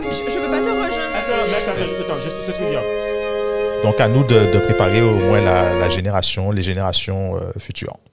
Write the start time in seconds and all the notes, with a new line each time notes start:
0.00 C#4 G#4 C#5 F5
0.45 C4
0.87 A#3 A#4
1.30 G#3
1.74 F#3 D#5
2.58 G#3 G#4 C5
4.28 A3 F4 F5
5.11 A#4
5.18 A#3 C#5